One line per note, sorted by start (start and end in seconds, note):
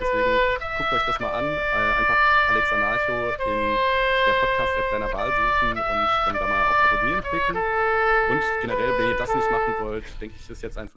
0.00 0.59 B4
0.60 1.19 E5
1.19 3.38 D5
3.38 5.15 C5
5.17 5.75 D5
5.75 6.33 E5
6.33 7.21 D5
7.23 7.52 C#5
7.53 8.68 A4
8.68 9.27 B4
9.27 9.86 A4